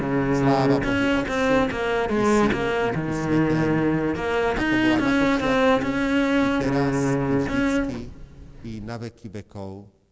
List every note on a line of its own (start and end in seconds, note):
0.00 0.83 C#3
0.83 1.25 C#4
1.28 1.69 C4
1.71 2.09 A#3
2.09 2.50 G#3
2.52 2.93 A#3
2.95 4.15 D#3
4.15 4.56 A#3
4.57 4.99 D#4
4.99 5.40 C#4
5.40 5.81 C4
5.82 6.64 C#4
6.64 7.47 C#3
7.48 7.89 C#4